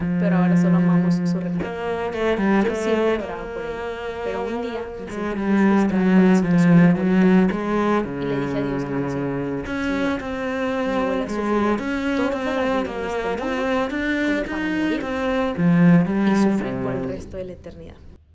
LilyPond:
\new Staff \with { instrumentName = "cello" } { \time 4/4 \tempo 4 = 112 f2. ais4 | a8 g8 a4 ais2~ | ais4. gis8 g4 fis4 | f4 fis4 gis4 cis4~ |
cis2 cis'4 c'4~ | c'4 gis4 cis'4 c'4 | ais4 c'4 d'4 dis'4 | c'4 f4 g4 c4 | }